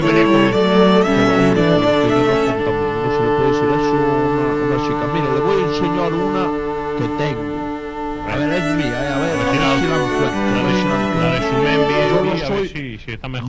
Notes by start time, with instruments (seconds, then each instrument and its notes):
0.00 cello A3, viola E4, violin A4 C#5
0.26 cello G3
0.52 cello F#3, viola A3, violin D5
1.02 cello G3, viola C#4, violin E5
1.30 cello F#3
1.55 cello E3, viola D4, violin D5
1.84 cello D3
2.07 cello A3, violin E5
2.30 viola C#4
2.58 cello D3, viola D4, violin F#5
8.30 cello D4
8.50 violin E5
8.78 violin F#5
9.05 cello C#4
9.31 cello B3, viola C#4, violin C#5
9.57 cello A#3
9.80 cello B3, viola D4, violin F#4
10.09 cello A3
10.32 cello G3, violin B4
10.59 cello F#3
10.87 cello G3, violin E5
11.11 cello E3
11.36 cello A3, viola C#4, violin A4
11.62 violin D5
11.87 cello D3, viola F#4